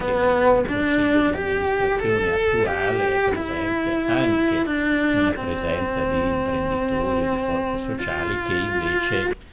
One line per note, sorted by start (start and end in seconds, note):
0.00 0.64 B3
0.68 1.33 D4
1.33 1.99 G4
1.99 2.66 A4
2.66 3.32 G4
3.35 4.66 E4
4.66 5.32 D4
5.36 7.98 C4
7.98 9.32 F4